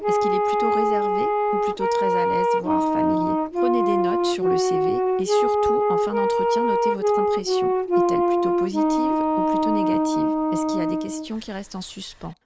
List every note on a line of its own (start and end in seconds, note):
0.00 1.74 G#4
1.78 2.61 A#4
2.61 3.48 D#4
3.49 4.36 F4
4.36 5.23 F#4
5.24 6.09 G#4
6.09 6.96 A#4
6.97 7.41 G#4
7.42 7.85 F#4
7.85 8.69 F4
8.69 11.30 D#4